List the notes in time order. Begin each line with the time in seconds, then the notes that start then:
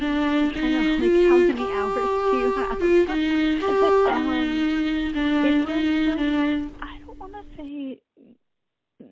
0.00 D4
0.55 D#4
1.00 F4
1.58 G4
2.80 F4
3.07 D#4
3.60 G4
4.10 D#4
5.14 D4
5.67 D#4
6.16 D4